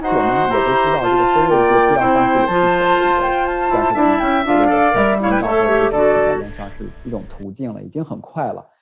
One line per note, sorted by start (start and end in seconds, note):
0.00 0.49 D#4
0.00 0.49 F#4
0.00 1.50 C5
0.00 0.50 F#5
0.49 0.98 E4
0.49 0.99 G4
0.49 0.99 A#5
1.00 1.98 F4
1.00 1.49 F4
1.00 1.50 A5
1.49 1.98 A#3
1.49 1.99 D5
1.49 2.47 G5
1.98 2.48 C4
1.98 2.48 E4
1.98 3.93 C5
2.47 2.96 F3
2.47 3.94 F4
2.47 3.20 A5
2.96 3.69 F4
3.22 3.46 G5
3.46 4.19 A5
3.69 3.93 E4
3.93 4.19 D4
3.93 4.43 E4
3.93 4.67 E5
4.19 4.44 C#4
4.19 4.43 G5
4.44 4.94 D4
4.44 4.67 F4
4.44 4.96 F5
4.67 4.91 A4
4.67 5.16 D5
4.91 5.42 G3
4.91 5.16 A#4
4.91 5.20 E5
5.19 5.44 E4
5.19 5.30 C#5
5.19 5.30 F5
5.30 5.42 B4
5.30 5.43 G5
5.42 5.91 A3
5.42 5.68 A4
5.42 5.91 C#5
5.42 5.91 E5
5.68 5.93 G4
5.91 6.40 D3
5.91 6.43 F#4
5.91 6.40 A4
5.91 6.40 D5